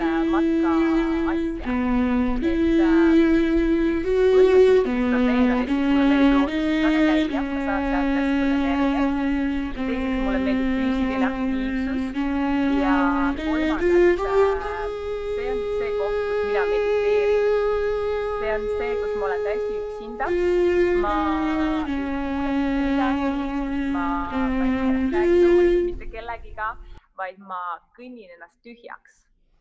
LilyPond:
\new Staff \with { instrumentName = "viola" } { \time 4/4 \tempo 4 = 74 e'2 b4 e'4~ | e'4 fis'4 b4 cis'4 | dis'4 cis'2. | c'2. cis'4~ |
cis'8 dis'8 f'8 g'8 gis'2~ | gis'1~ | gis'4 f'4 dis'4 cis'4~ | cis'2 c'4 f'4 | }